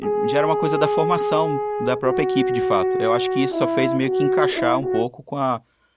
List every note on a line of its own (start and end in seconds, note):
0.02 2.03 G#4
2.03 3.52 F#4
3.52 4.02 E4
4.03 4.54 F#4
4.56 4.81 E4
4.82 5.04 F#4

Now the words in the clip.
já era uma coisa da formação da própria equipe de fato. Eu acho que isso só fez meio que encaixar um pouco com a